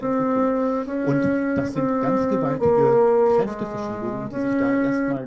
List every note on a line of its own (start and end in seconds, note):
0.00 0.86 C4
0.86 1.71 C#4
1.74 2.59 C4
2.59 3.44 A#3
3.44 4.30 G#3
4.30 5.16 C#4